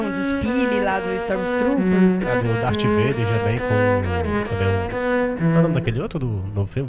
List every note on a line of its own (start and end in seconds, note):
0.00 0.45 C#4
0.45 0.88 B3
0.88 1.32 A#3
1.32 1.76 B3
1.76 2.21 F#3
2.23 2.44 B3
2.44 2.67 A#3
2.68 3.12 G#3
3.12 3.57 A#3
3.58 4.03 B3
4.04 4.24 A#3
4.24 4.45 G#3
4.45 4.90 A#3
4.91 5.36 B3
5.39 5.84 E3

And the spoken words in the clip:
Um desfile lá do Stormtrooper. É do Darth Vader também, com o- também o... Qual é o nome daquele outro do, no filme?